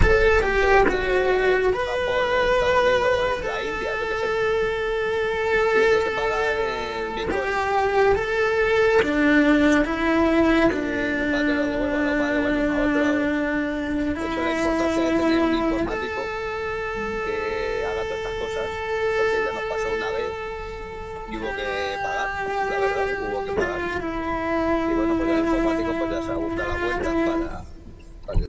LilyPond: \new Staff \with { instrumentName = "cello" } { \time 4/4 \tempo 4 = 70 a'8 g'8 fis'4 b'2 | a'1~ | a'8 g'4 a'4 d'4 e'8~ | e'8 d'2.~ d'8~ |
d'8 e'2 a'4.~ | a'1~ | a'4 g'2~ g'8 f'8 | e'2. f'8 e'8 | }